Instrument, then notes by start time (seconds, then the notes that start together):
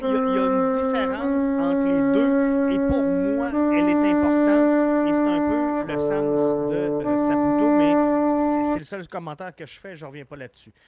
bassoon
0.00 C4
1.16 C#4
3.50 D4
5.86 D3
7.02 D4